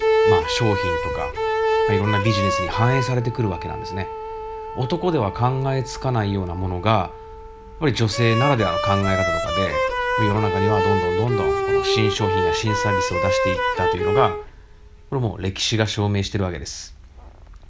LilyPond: \new Staff \with { instrumentName = "violin" } { \time 4/4 \tempo 4 = 133 a'4 b'2 a'4~ | a'8 b'8 cis''4 b'4 a'4~ | a'1~ | a'1~ |
a'2 cis''4 d''4 | e''4 d''8 c''8 b'4 a'4~ | a'4 g'2 a'4 | b'4 c''4 b'8 a'8 gis'4 | }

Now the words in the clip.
まあ、商品とか、まあ、いろんなビジネスに反映されてくるわけなんですね。男では考えつかないようなものがやっぱり女性ならではの考え方とかで世の中にはどんどんどんどんこの新商品や新サービスを出していったというのがこれも歴史が証明してるわけです。